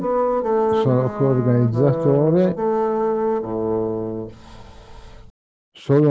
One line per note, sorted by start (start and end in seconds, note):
0.00 0.42 B3
0.42 0.85 A3
0.85 1.71 G#3
1.71 2.56 E3
2.56 3.41 A3
3.42 4.27 A2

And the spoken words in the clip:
sono coorganizzatore. Solo